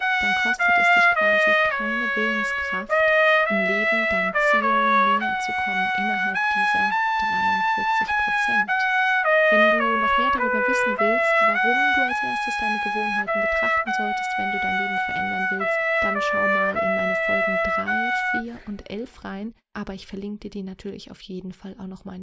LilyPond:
\new Staff \with { instrumentName = "trumpet" } { \time 4/4 \tempo 4 = 104 fis''4 f''4 dis''4 cis''4~ | cis''4 dis''4 e''4. d''8 | cis''4 fis''2 gis''4 | a''2 gis''4 fis''4 |
dis''4 cis''4 b'4 e''4 | fis''4 gis''2 e''4 | fis''2. e''4 | d''4 e''2 fis''4 | }